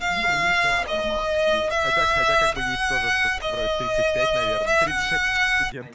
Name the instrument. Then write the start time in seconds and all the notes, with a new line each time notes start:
violin
0.00 F5
0.87 D#5
1.70 E5
2.55 F#5
3.41 D#5
4.67 E5
4.87 F#5